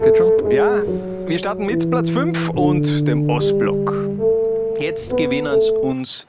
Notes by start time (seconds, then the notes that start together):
0.00 A3
0.43 G#3
0.86 F#3
1.68 E3
2.55 D3
3.38 G3
4.18 A3
5.09 B3
5.49 A3